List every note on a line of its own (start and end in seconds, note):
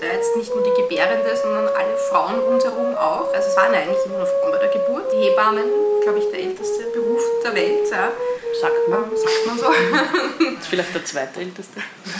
0.00 0.45 A#4
0.47 0.90 B4
0.90 2.26 C#5
2.30 2.73 C5
2.73 2.93 C#5
2.93 3.16 D#5
3.16 3.85 C#5
3.85 4.08 C5
4.08 4.99 C#5
5.01 5.45 C5
5.45 6.34 G#4
6.34 6.56 F#4
6.59 6.82 G#4
6.82 7.48 A#4
7.48 7.94 G#4
7.95 8.15 A#4
8.15 8.38 B4
8.42 9.08 A#4
9.08 9.53 A4
9.55 10.00 A#4